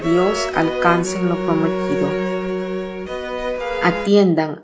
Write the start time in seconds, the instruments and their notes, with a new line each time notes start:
0.00 cello A#3, viola F#4, violin C#5 E5
0.52 cello B3, violin B4 D#5
1.03 cello F#3, violin A#4 C#5
3.05 cello B3, violin B4 D#5
3.56 cello A#3, viola G#4, violin F5
3.82 cello G#3